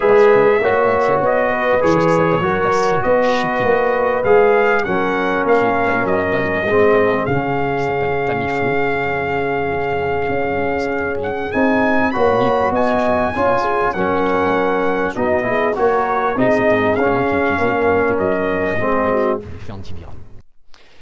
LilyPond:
<<
  \new Staff \with { instrumentName = "trumpet" } { \time 4/4 \tempo 4 = 99 e''2 dis''4 cis''4~ | cis''4 dis''2 f''4 | fis''4 f''4 dis''2 | f''1~ |
f''2~ f''8 fis''8 gis''4 | b''4 gis''2 fis''4~ | fis''4 dis''4 cis''4 dis''4 | f''2 dis''2 | }
  \new Staff \with { instrumentName = "horn" } { \time 4/4 b'4 cis''4. b'4. | ais'4 b'2. | ais'2. gis'4~ | gis'1~ |
gis'1 | cis''4 dis''4 cis''8 gis'8 ais'4~ | ais'4 fis'8 gis'8 ais'4 gis'4~ | gis'4 ais'2 gis'8 fis'8 | }
  \new Staff \with { instrumentName = "trombone" } { \time 4/4 gis'4 fis'2 gis'4 | fis'2. gis'4 | cis'2. c'4 | cis'1~ |
cis'2. dis'4 | fis'2 f'4 cis'4~ | cis'4 dis'8 e'8 fis'4 dis'4 | cis'2. c'4 | }
  \new Staff \with { instrumentName = "tuba" } { \time 4/4 gis4 ais4 b4 e4 | fis4 b4 ais4 gis4 | fis4 ais4 fis4 gis4 | cis1~ |
cis4 cis'2 c'4 | ais4 b4 cis'4 fis4~ | fis4 b4 ais4 c'4 | cis'4 ais4 fis4 gis4 | }
>>